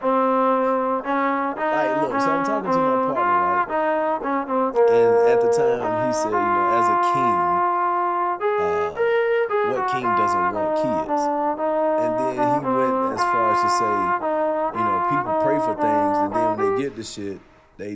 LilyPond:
\new Staff \with { instrumentName = "trombone" } { \time 4/4 \tempo 4 = 114 c'2 cis'4 dis'4 | cis'4 c'4 f'4 dis'4 | cis'8 c'8 ais2 dis'4 | f'1 |
gis'4 ais'4 gis'8 fis'8 f'4 | dis'4 d'4 dis'4. d'8 | c'4 f'2 dis'4 | f'4 dis'4 d'4 dis'8 g'8 | }